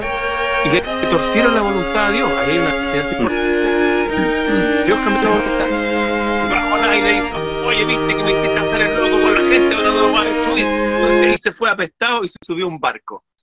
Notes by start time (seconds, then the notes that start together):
0.00 A#3 A#4 C#5 G5
0.82 C4 G#4 D#5
1.62 C#4 C#5 F5
3.24 D4 F4 A#4 G#5
4.08 D#4 G5
4.45 D4
4.86 C4 C5
5.28 A#3
5.68 G#3 F5
6.48 A#3 D4 A#4
7.31 D#3 G4 D#5
8.93 D#4 F#4
9.35 C#4 F4
9.73 C4 D#4 G#4
10.16 A#3 A#4
10.55 G#3 C5 G#5
10.97 F4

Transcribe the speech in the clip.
y le torcieron la voluntad a Dios. Ahí hay una enseñanza mm. importante. ¿eh? Dios cambió la voluntad. Y bajo nada y le dijo, oye, viste que me hiciste hacer el loco con la gente, ahora no nos va a destruir. Entonces, y se fue apestado y se subió un barco.